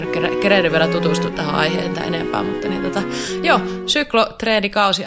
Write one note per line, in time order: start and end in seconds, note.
0.00 0.67 B2
0.00 0.65 D#4
0.00 0.67 F#4
0.00 0.68 B4
0.67 1.31 F3
0.67 1.97 C#4
0.67 1.32 G#4
0.67 0.98 C#5
0.98 1.31 B4
1.31 1.96 F#3
1.31 2.63 F#4
1.31 1.97 A#4
1.96 2.61 B2
1.96 2.62 D#4
1.96 3.26 G#4
2.63 3.26 C#3
2.63 2.94 C#4
2.63 3.28 F4
2.94 3.26 B3
3.26 3.91 F#3
3.26 3.94 A#3
3.26 3.92 F#4
3.26 3.94 F#4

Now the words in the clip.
en kerennyt vielä tutustua tähän aiheeseen enempää, mutta niin tota, joo, syklotreenikausi